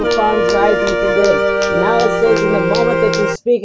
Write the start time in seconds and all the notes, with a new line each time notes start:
0.00 A#3 F4 A#4 D5
1.13 G3 G4
1.70 F3
2.23 E3 C5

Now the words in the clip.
of funds rising today. Now it says in the moment that you speak